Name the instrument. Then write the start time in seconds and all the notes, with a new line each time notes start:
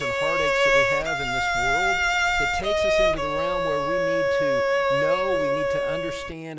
violin
0.00 C#5
1.05 F5
2.63 D#5
3.16 C#5